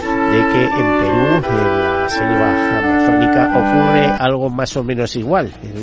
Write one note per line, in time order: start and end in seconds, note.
0.00 0.70 C#4
0.00 0.70 E4
0.00 0.70 A4
0.00 1.40 A5
0.70 1.40 D4
0.70 1.42 F#4
0.70 1.05 D5
1.07 1.42 C5
1.41 2.11 E4
1.41 2.10 G4
1.41 2.09 B4
1.41 2.80 G5
2.09 2.81 C#4
2.09 2.80 E4
2.09 3.49 A4
2.80 3.51 D4
2.80 4.18 D4
2.80 3.48 F#5
3.48 4.18 G3
3.48 4.18 B4
3.48 4.17 G5